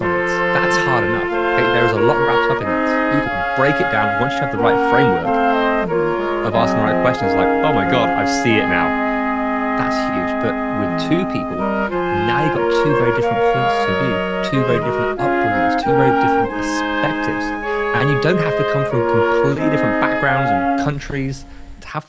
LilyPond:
<<
  \new Staff \with { instrumentName = "flute" } { \time 4/4 \tempo 4 = 92 c''2 f''4 cis''4 | dis''4 f''2 fis''4 | f''8 dis''8 cis''4 dis''4 f''4~ | f''4 dis''2.~ |
dis''2~ dis''16 gis''4 cis''8.~ | cis''16 f''4 dis''2 f''8.~ | f''16 g''4 gis''2~ gis''8. | dis''4 cis''4 dis''4 f''4 | }
  \new Staff \with { instrumentName = "oboe" } { \time 4/4 a'2 c''4 ais'4 | gis'2. ais'4 | c''4 ais'4 gis'2~ | gis'1~ |
gis'4.~ gis'16 ais'8 c''4 ais'8 c''16 | ais'16 cis''2 c''8 ais'8 gis'8.~ | gis'16 ais'4 c''4.~ c''16 cis''4 | c''4 ais'4 gis'2 | }
  \new Staff \with { instrumentName = "clarinet" } { \time 4/4 f'1 | dis'4 cis'2. | c'4 f'4 c'4 cis'4~ | cis'4 c'2.~ |
c'2~ c'16 f'4.~ f'16~ | f'16 ais'2 gis'8 fis'8 f'8 dis'16~ | dis'16 cis'4 dis'4.~ dis'16 gis'4~ | gis'4 f'4 dis'4 cis'4 | }
  \new Staff \with { instrumentName = "bassoon" } { \time 4/4 f2 a4 ais4 | c'4 cis'2 ais4 | a4 ais8 gis8 fis8 f8 dis4 | f8 cis8 gis2.~ |
gis4.~ gis16 g8 f4 ais8.~ | ais8. gis8 fis4 gis4 cis'8 c'16~ | c'16 ais4 gis2~ gis8.~ | gis4 ais4 c'4 cis'4 | }
>>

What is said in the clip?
on it. That's hard enough. Okay. There is a lot wrapped up in that. You can break it down once you have the right framework Mhm. of asking the right questions, like, oh my God, I see it now. That's huge. But with Yeah. two people, now you've got two very different points of view, two very Yeah. different upbringings, two very different perspectives. And you don't have to come from completely different backgrounds and countries to have